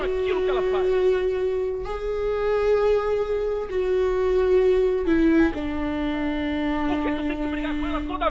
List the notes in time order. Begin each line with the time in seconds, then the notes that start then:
0.00 F#4
1.84 G#4
3.69 F#4
5.06 E4
5.54 D4